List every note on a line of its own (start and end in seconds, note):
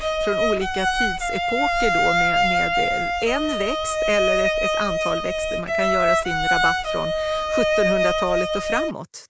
0.00 0.59 D#5
0.60 1.20 F#5
1.20 3.26 F5
3.26 5.64 D#5
5.67 6.24 E5
6.24 6.84 F#5
6.84 8.91 D#5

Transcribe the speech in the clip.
från olika tidsepoker då med, med en växt eller ett, ett antal växter. Man kan göra sin rabatt från 1700-talet och framåt.